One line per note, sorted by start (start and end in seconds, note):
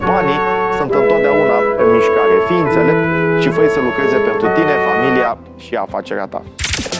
0.00 0.87 F#3
0.00 0.88 F#4
0.00 0.90 A4
0.00 0.88 C#5
0.87 1.76 G#3
0.87 4.41 E4
0.87 2.20 B4
0.87 1.77 E5
1.77 2.66 A3
1.77 2.65 C#5
2.20 3.08 A4
2.65 3.54 E3
2.65 3.51 B4
3.10 3.51 G#4
3.51 3.97 A3
3.51 5.28 A4
3.51 4.40 C#5
3.97 4.42 G#3
4.41 5.29 F#3
4.41 5.29 F#4
4.41 5.29 D#5